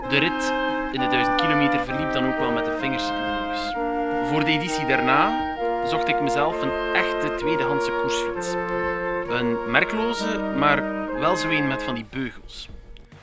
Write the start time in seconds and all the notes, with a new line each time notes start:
0.00 C4 D#4 C5 G#5
0.94 B3 D4 D5 G5
1.38 F5
1.86 C4 D#4 G4 D#5
2.35 A#3
2.78 G#3 C5 F5
3.73 A#3 D4 A#4
4.62 D#3 D#4 G5
5.56 A#3 F4 F5
6.47 A3 C5 D#5
7.40 A#3 A#4 C#5
8.34 F3 A4 C5
9.22 A#3 A#4 C#5
9.72 G#3
10.17 G3 D#4 D#5
11.06 G#3 C5
11.13 G#4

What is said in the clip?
De rit in de 1000 kilometer verliep dan ook wel met de vingers in de neus. Voor de editie daarna zocht ik mezelf een echte tweedehandse koersfiets. Een merkloze, maar wel zo een met van die beugels.